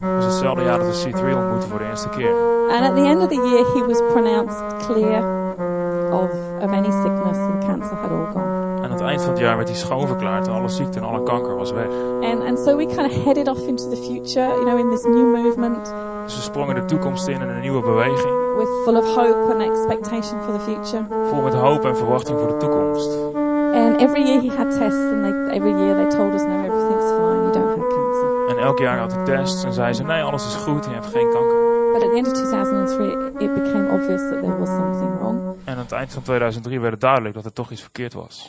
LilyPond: \new Staff \with { instrumentName = "bassoon" } { \time 4/4 \tempo 4 = 54 fis8 f8 fis8 gis8 ais8 fis8 b8 ais8 | gis8 fis8 f4 g4 gis8 fis8 | f4 fis4 b,2~ | b,4 b8 ais8 gis4 fis4 |
b4 a4 gis4 a4 | d4 d'4 cis'4 d'4 | a4 b4 fis4 gis4 | ais4 c'4 cis'4 fis4 | }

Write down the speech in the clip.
Het was hetzelfde jaar dat we C3 ontmoetten voor de eerste keer. And at the end of the year, he was pronounced clear of, of any sickness. The cancer had all gone. En aan het eind van het jaar werd hij schoonverklaard en alle ziekte en alle kanker was weg. And, and so we kind of headed off into the future, you know, in this new movement Dus ze sprongen de toekomst in in een nieuwe beweging. with full of hope and expectation for the future. Vol met hoop en verwachting voor de toekomst. And every year he had tests, and they, every year they told us, no, everything's fine, you don't have cancer. En elk jaar had ik tests en zei ze, nee, alles is goed je hebt geen kanker. But at the end of 2003, it became obvious that there was something wrong. En aan het eind van 2003 werd het duidelijk dat er toch iets verkeerd was.